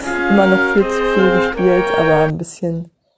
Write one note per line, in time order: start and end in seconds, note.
0.00 0.76 C#4
0.00 0.39 F4
0.00 0.40 G#4
0.00 0.81 F5
0.39 0.77 F#4
0.39 0.78 A#4
0.78 1.53 C4
0.78 1.52 G#4
0.78 1.54 C5
0.78 1.17 D#5
1.17 1.55 F5
1.52 2.29 A#3
1.52 2.28 A#4
1.52 2.30 C#5
1.52 2.30 G5